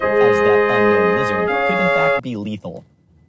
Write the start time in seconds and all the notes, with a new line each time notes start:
0.00 G#3 G#4 C5 D#5
1.47 C#4 C#5 F5